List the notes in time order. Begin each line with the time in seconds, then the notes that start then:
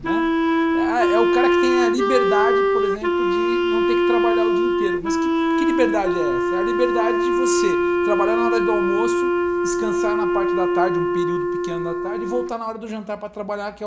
0.03 E4
0.97 F4
1.96 G4
3.01 F4
5.02 E4
6.02 F4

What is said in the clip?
né? É, é o cara que tem a liberdade, por exemplo, de não ter que trabalhar o dia inteiro. Mas que, que liberdade é essa? É a liberdade de você trabalhar na hora do almoço, descansar na parte da tarde, um período pequeno da tarde, e voltar na hora do jantar para trabalhar, que é